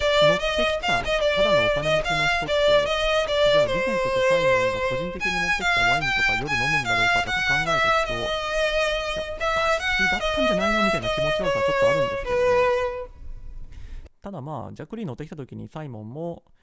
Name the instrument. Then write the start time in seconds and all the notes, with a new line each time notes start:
violin
0.00 D5
0.39 D#5
0.82 F5
1.05 D#5
1.20 D5
1.81 D#5
2.04 F5
2.47 D5
2.86 D#5
3.27 D5
3.66 C5
5.19 G#5
5.60 F5
6.00 G5
6.47 G#5
6.84 F5
7.26 F#5
7.65 E5
8.05 D#5
9.40 E5
9.79 F#5
10.20 D#5
10.59 E5
11.02 D#5
11.43 C#5
12.24 B4